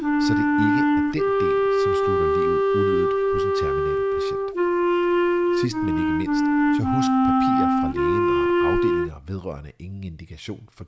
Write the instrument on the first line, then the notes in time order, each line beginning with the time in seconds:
clarinet
0.00 D4
1.15 G4
4.54 F4
5.68 D#4
6.24 D4
6.80 C4
7.93 F4